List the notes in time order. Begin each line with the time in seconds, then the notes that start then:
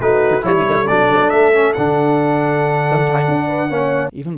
0.00 A3 D#4 F#4 B4
0.42 G3 E4 C#5
0.67 A4
0.87 F#3 D4 D5
1.29 A3 E5
1.53 C#4
1.73 D3 D4 F#5
3.28 D4
3.46 B4
3.69 A#3 C#4 C#5